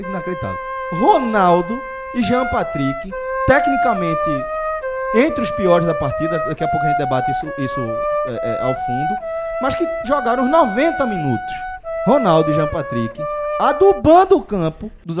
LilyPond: \new Staff \with { instrumentName = "flute" } { \time 4/4 \tempo 4 = 137 c''1~ | c''4 f''4 e''4 c''4 | f''4 d''4 dis''4 c''4 | d''2 dis''4 f''4 |
fis''4 cis''4 d''4 e''4 | fis''4 e''2 fis''4~ | fis''2. e''4 | d''4 cis''4 d''2 | }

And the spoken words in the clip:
inacreditável. Ronaldo e Jean Patrick, tecnicamente entre os piores da partida, daqui a pouco a gente debate isso, isso é, é, ao fundo, mas que jogaram os 90 minutos. Ronaldo e Jean Patrick, adubando o campo dos